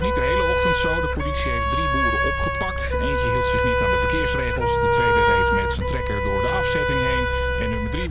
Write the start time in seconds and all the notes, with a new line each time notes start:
0.00 B4
1.18 C#5
2.90 B4
4.59 A#4
5.80 B4